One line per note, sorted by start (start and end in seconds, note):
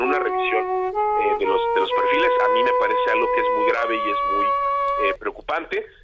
0.01 0.92 F#4
0.92 1.38 G#4
1.42 1.88 A#4
1.88 3.75 B4
3.75 5.15 C#5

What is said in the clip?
una revisión eh, de los de los perfiles a mí me parece algo que es muy grave y es muy eh, preocupante.